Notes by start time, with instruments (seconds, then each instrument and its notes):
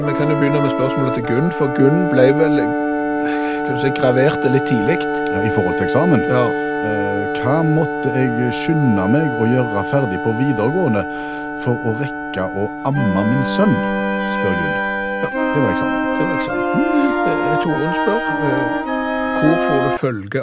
0.00 bassoon C#4, saxophone E4, violin A4, clarinet E5
1.20 saxophone D4, bassoon D4, clarinet F#5
3.52 bassoon D3
12.92 bassoon G3, violin B4, clarinet G5
15.30 bassoon C4, saxophone D#4, violin C5
16.47 bassoon D4, saxophone F4, clarinet F5
17.10 violin A#4
17.67 saxophone D#4, bassoon D#4, clarinet G5
18.26 bassoon D4
18.83 bassoon C4, violin D#5, clarinet G#5
19.41 saxophone F4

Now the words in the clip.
vi kan jo begynne med spørsmålet til Gunn, for Gunn ble vel kan du si, gravert det litt tidlig. Ja, I forhold til eksamen. Ja. Eh, hva måtte jeg skynde meg å gjøre ferdig på videregående for å rekke å amme min sønn? spør Gunn. Det var eksamen. Det var eksamen. Eh, Toren spør, eh, hvor får du følge